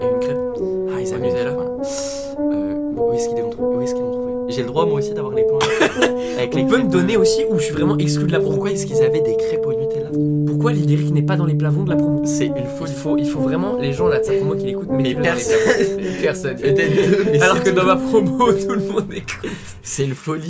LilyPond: \new Staff \with { instrumentName = "tuba" } { \time 4/4 \tempo 4 = 101 b4 fis4 b4 cis'4 | d'4 ais4 b2 | gis4 a4 b4 c'4 | a4 d4 g4 a4~ |
a4 d2. | d'4 cis'4 d'8 c'8 b8 a8 | g4 c'8 b8 a8 g8 fis4 | g4 a8 b8 c'4 g4 | }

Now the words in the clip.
et une crêpe. Ah, ils une- là voilà. Euh, où où est-ce qu'ils l'ont trouvé Où est-ce qu'ils l'ont trouvé? J'ai le droit moi aussi d'avoir les plans avec, avec On les peut me donner euh, aussi ou je suis vraiment exclu de la promo? Pourquoi est-ce qu'ils avaient des crêpes au Nutella? Pourquoi Lydéric n'est pas dans les plavons de la promo? C'est une il folie. faut, il faut vraiment, les gens là de sa promo qui l'écoutent, mettez-le dans les. Mais Personne. Peut-être deux, mais Alors que dans ma promo, tout le monde écoute. c'est une folie.